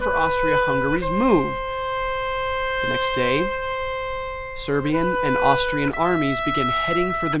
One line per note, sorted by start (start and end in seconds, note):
0.00 0.98 B4
1.00 4.92 C5
4.92 5.90 B4
5.92 7.36 E5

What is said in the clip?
for Austria Hungary's move. The next day, Serbian and Austrian armies began heading for the